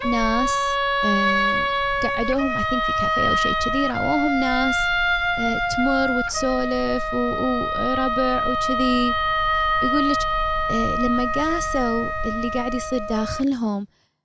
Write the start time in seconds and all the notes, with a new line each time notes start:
0.00 C#5
2.37 D#5
3.93 F5
6.33 D#5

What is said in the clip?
ناس آه قعدوهم I think في كافيه أو شيء كذي راووهم ناس آه تمر وتسولف وربع وكذي. يقول لك آه لما قاسوا اللي قاعد يصير داخلهم